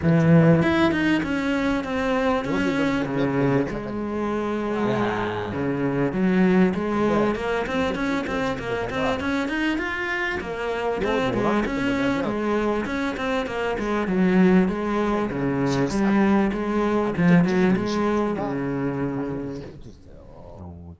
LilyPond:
\new Staff \with { instrumentName = "cello" } { \time 4/4 \tempo 4 = 98 e4 e'8 dis'8 cis'4 c'4 | cis'4 cis4 gis2~ | gis4 cis4 fis4 gis4 | ais8 c'8 cis'8 c'8 ais8 c'8 cis'8 dis'8 |
f'4 ais4 c'8 gis8 cis'4 | gis4 cis'8 c'8 ais8 gis8 fis4 | gis4 cis4 g4 gis4 | f8 fis8 gis4 cis2 | }